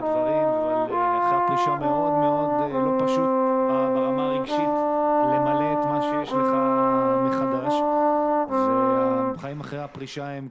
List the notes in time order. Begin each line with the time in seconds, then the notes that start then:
0.00 D#4
0.90 F4
1.80 D4
2.69 C4
4.47 D4
6.29 C4
7.62 D4
8.47 C4